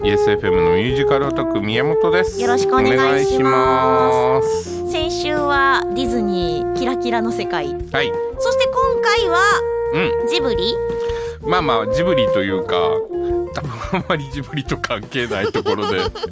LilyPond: \new Staff \with { instrumentName = "horn" } { \time 4/4 \tempo 4 = 142 gis'4 a'4 gis'4 e'4 | a'4. g'2~ g'8~ | g'4 a'2 f'4~ | f'1~ |
f'2~ f'8. ais'4 c''16~ | c''8. ais'2.~ ais'16~ | ais'2. a'8 ais'8 | c''4. ais'8 a'4 f'4 | }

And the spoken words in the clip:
ESFM のミュージカルオタク宮本です。よろしくお願いします。先週はディズニーキラキラの世界。はい。そして今回はうん。ジブリ？まあまあジブリというか多分あんまりジブリと関係ないところで